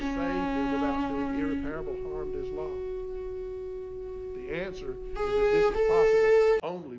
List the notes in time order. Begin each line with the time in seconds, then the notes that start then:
0.00 C#4
1.71 F#4
5.16 G#4
5.74 A4